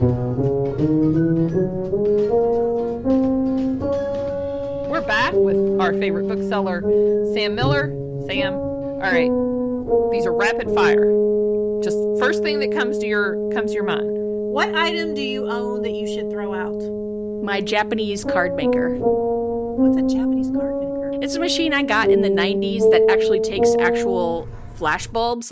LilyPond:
\new Staff \with { instrumentName = "tuba" } { \time 4/4 \tempo 4 = 79 b,8 cis8 dis8 e8 fis8 gis8 ais4 | c'4 cis'2 g4~ | g4 gis4 cis4 cis'4 | b4 ais4 gis2~ |
gis1~ | gis1 | cis'8 b8 ais4 c'4 cis'4~ | cis'4 g4 a4 ais4 | }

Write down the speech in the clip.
We're back with our favorite bookseller, Sam Miller. Sam, all right. These are rapid fire. Just first thing that comes to your comes to your mind. What item do you own that you should throw out? My Japanese card maker. What's a Japanese card maker? It's a machine I got in the 90s that actually takes actual flash bulbs,